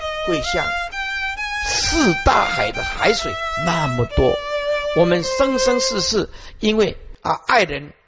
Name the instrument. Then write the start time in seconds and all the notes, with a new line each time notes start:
violin
0.00 D#5
0.43 F5
0.92 G5
1.36 G#5
1.81 G5
2.27 F5
2.73 G5
2.97 F5
3.18 E5
4.10 D5
5.22 C5